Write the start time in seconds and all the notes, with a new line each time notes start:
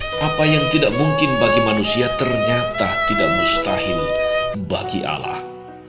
0.00 D#5
0.91 C#5
1.84 D#5
2.73 E5
3.65 D#5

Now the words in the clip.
apa yang tidak mungkin bagi manusia ternyata tidak mustahil bagi Allah.